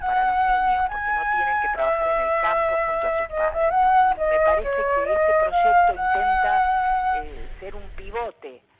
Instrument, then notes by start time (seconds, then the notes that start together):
flute
0.00 F#5
0.88 G#5
1.75 E5
3.29 D#5
3.52 E5
3.70 F#5
4.17 D#5
4.63 C#5
5.05 D#5
5.50 F5
5.95 F#5